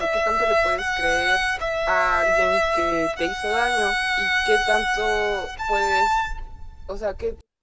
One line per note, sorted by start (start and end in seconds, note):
0.00 0.77 E5
0.77 1.57 F#5
1.60 3.16 E5
3.16 5.56 F#5
5.58 6.38 A5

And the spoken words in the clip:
¿O qué tanto le puedes creer a alguien que te hizo daño? ¿Y qué tanto puedes, o sea, qué,